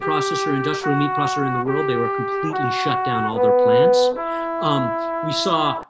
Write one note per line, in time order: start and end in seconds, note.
0.00 0.83 G4
0.83 1.66 F#4
1.67 2.50 G4
2.52 3.33 F#4
3.33 4.15 B3
4.15 5.82 E4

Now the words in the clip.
processor, industrial meat processor in the world. They were completely shut down all their plants. Um, we saw